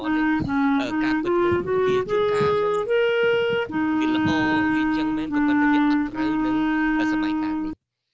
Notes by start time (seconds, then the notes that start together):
0.00 D#4
0.44 C#4
0.86 D#4
1.23 F4
1.63 F#4
2.06 G#4
2.86 A#4
3.69 D#4
5.28 D4
6.12 D#4